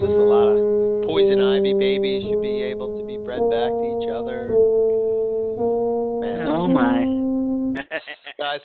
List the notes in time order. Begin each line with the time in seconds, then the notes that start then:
0.00 G#3
1.11 G3
2.23 G#3
3.36 A#3
4.47 A3
5.57 A#3
6.64 C4